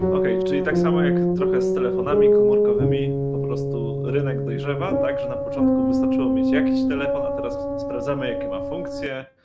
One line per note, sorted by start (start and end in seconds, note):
0.00 0.70 F#3
0.71 1.37 F3
1.37 2.07 F#3
2.10 2.79 G#3
2.79 4.89 C#3
4.90 5.58 C#4
5.58 6.96 C4
6.96 9.06 C#4